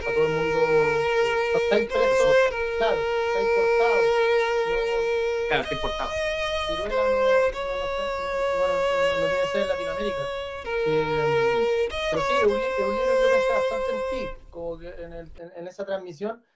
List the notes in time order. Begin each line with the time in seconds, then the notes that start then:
0.00 A#4
1.90 C5
2.50 A#4
5.64 D#5
6.89 C5
7.53 C#5
10.64 A#4
11.90 D#5
12.16 C#5
12.47 C5